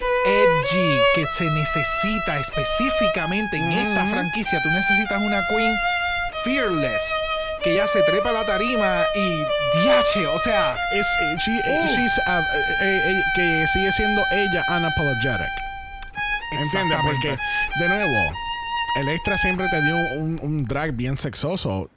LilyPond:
\new Staff \with { instrumentName = "violin" } { \time 4/4 \tempo 4 = 95 b'4 cis''4 e''2 | dis''4 gis''2 g''4 | f''2 dis''2 | d''4 dis''2 d''4 |
dis''4 f''4 g''2~ | g''1~ | g''4. gis''8 ais''4. gis''8 | g''8 gis''8 ais''4. gis''8 g''4 | }